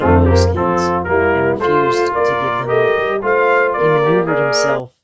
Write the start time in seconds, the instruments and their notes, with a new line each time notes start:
0.00 tuba F2, trombone A3, horn C4, trumpet F4
0.24 trombone A#3, trumpet G4
0.53 tuba F3, trombone C4, horn F4, trumpet A4
1.04 tuba G3, trombone A#3, horn E4, trumpet A#4
1.58 tuba A3, trombone F4, horn F4, trumpet C5
2.11 tuba A#3, horn A#4, trumpet D5
2.66 tuba A3, trombone G4, trumpet D#5
2.96 tuba G3
3.21 tuba A3, trombone F4, horn C5, trumpet F5
3.72 tuba A#3, horn A#4, trumpet D5
4.04 trombone G4
4.26 trombone G#4, trumpet A#4, horn D5